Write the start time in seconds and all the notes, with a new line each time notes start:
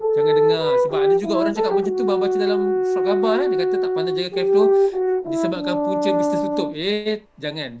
0.00 A4
0.58 B4
0.91 G4
1.23 E4
1.55 A4
1.70 G4
1.83 F#4
4.32 G4
4.92 F#4
5.25 E4
5.54 D4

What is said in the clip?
Jangan dengar. Sebab ada juga orang cakap macam tu, baca dalam surat khabar, eh. dia kata tak pandai jaga cash flow, disebabkan punca bisnes tutup. Eh, jangan.